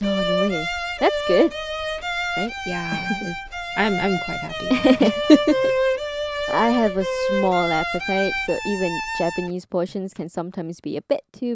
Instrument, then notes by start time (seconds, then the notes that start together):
violin
0.02 D5
0.49 F5
0.98 D5
1.50 D#5
2.01 F5
2.48 G5
3.51 F5
4.48 D#5
5.01 D5
5.49 C5
5.97 D5
7.00 C5
7.51 F5
7.99 G5
8.47 A5